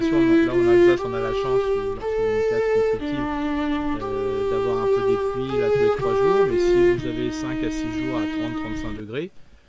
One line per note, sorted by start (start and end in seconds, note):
0.00 0.50 E4
0.51 0.97 F4
0.97 1.97 G4
2.01 3.00 A4
3.00 4.00 D4
4.00 5.48 G4
5.48 5.98 G#4
6.00 6.49 G4
6.49 6.97 F4
6.97 8.97 D#4